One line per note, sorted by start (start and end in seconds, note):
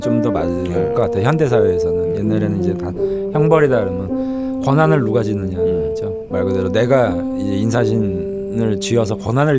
0.01 0.38 D4
0.38 0.72 C4
0.72 1.46 A#3
1.48 2.22 A3
2.22 2.57 E3
2.57 2.94 F3
2.97 3.32 G3
3.32 3.69 A3
3.69 4.06 B3
4.08 4.82 C4
4.82 5.55 G3
5.55 6.29 A3
6.30 7.04 B3
7.06 7.76 C4
7.76 9.25 G3